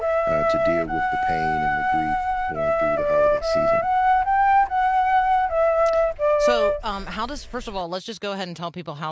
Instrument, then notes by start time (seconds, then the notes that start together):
flute
0.00 E5
0.86 F#5
2.54 E5
2.96 D5
3.40 E5
3.82 F#5
4.24 G5
4.68 F#5
5.49 E5
6.18 D5